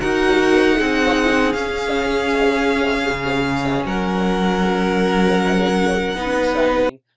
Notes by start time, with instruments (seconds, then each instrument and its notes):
0.00 cello D#4, viola F#4, violin A#4 F#5
0.77 cello C4, viola D#4, violin G#4
1.52 cello C#4, viola C#4, violin F5
3.09 cello C#3
3.84 cello F#3, violin A#4 F#5
6.14 cello B3, viola D#4, violin B4